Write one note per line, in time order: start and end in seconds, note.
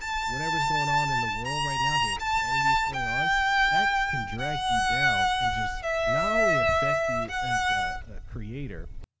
0.00 1.44 A5
1.44 2.17 A#5
2.19 2.92 A5
2.93 4.38 G5
4.38 5.82 F#5
5.82 7.28 E5
7.28 8.01 F#5